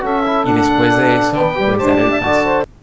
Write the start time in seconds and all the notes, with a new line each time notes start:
0.00 C#4 F#4 A4 E5
0.24 E4
0.45 D4 F#5
1.33 B3 B4 G5
1.54 G3 G4
1.77 D4 C5 A5
2.00 D5
2.10 E5
2.23 D3 F#4 D5
2.44 C5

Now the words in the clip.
y después de eso, pues dar el paso